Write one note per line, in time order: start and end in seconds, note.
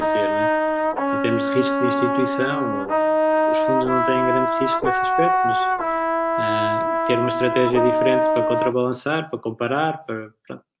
0.00 0.96 D#4
0.97 2.89 C#4
2.89 3.85 D#4
3.86 4.83 E4
4.84 5.79 F#4
5.79 7.73 E4
7.75 8.71 D#4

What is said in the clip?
ser, né? Em termos de risco de instituição, os fundos não têm grande risco nesse aspecto, mas uh, ter uma estratégia diferente para contrabalançar, para comparar, para, pronto,